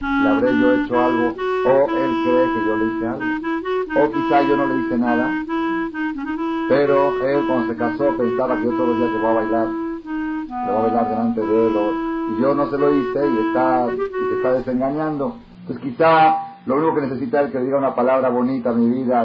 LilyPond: \new Staff \with { instrumentName = "clarinet" } { \time 4/4 \tempo 4 = 132 cis'4 d'4 e'4 fis'4 | e'2. dis'8 e'8 | fis'8 dis'8 e'2 dis'4 | e'4 dis'8 cis'16 dis'16 e'4 fis'4 |
e'4 dis'8 e'8 fis'8 dis'8 e'4~ | e'2 dis'4 b4~ | b4 e'2. | fis'4 e'4. fis'16 g'16 fis'4 | }